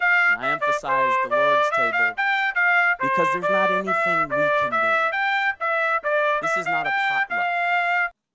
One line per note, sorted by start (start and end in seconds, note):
0.00 0.40 F5
0.42 0.60 E5
0.60 0.81 D5
0.87 1.30 C5
1.30 1.71 D5
1.71 1.92 E5
1.92 2.13 F5
2.16 2.55 G5
2.55 2.97 F5
2.99 3.41 C5
3.41 3.84 D5
3.86 4.29 E5
4.30 4.71 D5
4.71 5.12 E5
5.12 5.55 G5
5.60 6.03 E5
6.03 6.42 D5
6.42 6.64 E5
6.65 6.84 F5
6.84 7.27 G5
7.29 8.11 F5